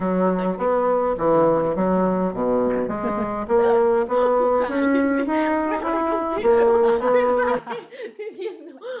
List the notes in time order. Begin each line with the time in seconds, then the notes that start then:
0.00 F#3
0.57 B3
1.18 E3
1.75 F#3
2.33 B2
2.88 G#3
3.47 A#3
4.08 B3
4.68 C#4
5.26 D#4
5.82 E4
6.42 A#3
6.99 B3